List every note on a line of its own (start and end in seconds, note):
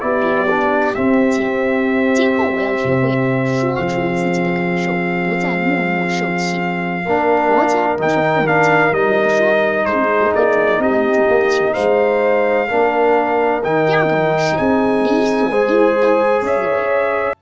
0.00 0.96 B3
0.00 0.47 E4
0.00 3.77 G4
0.00 0.94 D5
0.49 0.94 D4
0.94 7.03 C4
0.94 2.83 C4
0.94 3.75 E5
2.83 3.77 C3
3.75 7.05 F3
3.75 7.05 G#4
3.75 7.97 F5
7.05 7.98 A#3
7.05 7.97 D4
7.05 9.86 A#4
7.97 8.91 D#3
7.97 8.44 D#4
7.97 8.47 G5
8.45 8.92 D4
8.45 8.93 F5
8.92 9.85 G3
8.92 12.67 D#4
8.92 9.85 D#5
9.85 10.32 G#3
9.85 10.80 G#4
9.85 10.32 C5
10.34 10.79 A#3
10.34 10.81 D5
10.79 11.25 C4
10.79 11.73 G4
10.79 11.73 D#5
11.28 11.75 A#3
11.73 12.70 G#3
11.73 12.67 C5
11.73 13.61 F5
12.67 13.64 A#3
12.67 13.62 D4
12.67 14.55 A#4
13.63 14.58 D#3
13.63 15.51 D#4
13.63 14.57 G5
14.57 15.49 C4
14.57 15.50 G#4
14.57 16.44 G#5
15.49 16.42 G#3
15.49 17.33 G#4
15.49 16.41 C5
16.41 17.33 C#4
16.41 17.33 C#5
16.41 17.33 E5